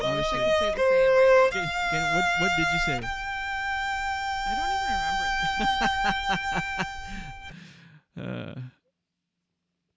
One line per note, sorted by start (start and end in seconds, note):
0.00 0.75 D#5
0.77 1.51 C5
1.51 3.01 F5
3.01 7.51 G5